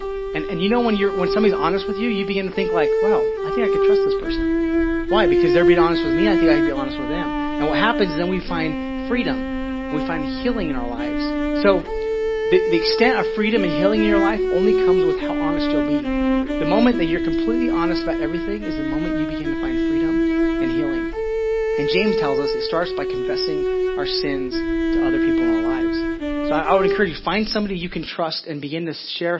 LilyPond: \new Staff \with { instrumentName = "viola" } { \time 4/4 \tempo 4 = 71 g'2. a'4 | g'4 e'4 f'4 e'4 | d'2 c'2~ | c'4 d'4 a'2 |
d'8 e'8 fis'4 d'4 c'8 d'8 | e'2 dis'4 e'4~ | e'4 a'2 fis'4~ | fis'4 e'2 d'8 g'8 | }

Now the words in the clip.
And, and you know when you're when somebody's honest with you, you begin to think like, wow, I think I could trust this person. Why? Because they're being honest with me. I think I can be honest with them. And what happens is then we find freedom. We find healing in our lives. So the, the extent of freedom and healing in your life only comes with how honest you'll be. The moment that you're completely honest about everything is the moment you begin to find freedom and healing. And James tells us it starts by confessing our sins to other people in our lives. So I, I would encourage you find somebody you can trust and begin to share